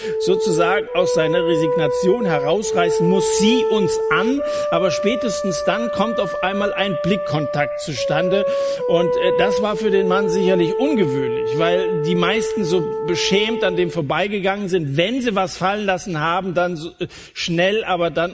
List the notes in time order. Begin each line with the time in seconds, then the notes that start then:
0.00 A4
0.86 B4
2.60 A4
4.36 D5
7.94 C#5
8.78 B4
9.69 A4